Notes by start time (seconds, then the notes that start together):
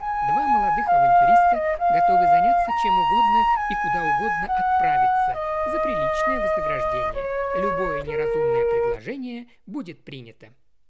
0.00 G#5
0.87 F5
1.53 D#5
1.78 F5
2.67 A#5
3.56 G#5
4.46 F#5
5.33 D#5
7.13 C#5
8.06 A#4